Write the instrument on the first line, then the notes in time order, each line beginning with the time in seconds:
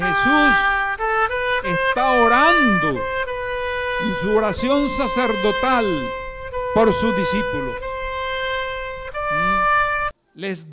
oboe
0.00 G4
0.98 A4
1.29 B4
1.63 C5
1.95 D5
2.94 C5
3.26 B4
4.57 C5
6.52 B4
7.80 C5
9.13 D5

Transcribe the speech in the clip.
Jesús está orando en su oración sacerdotal por sus discípulos. ¿Mm? Les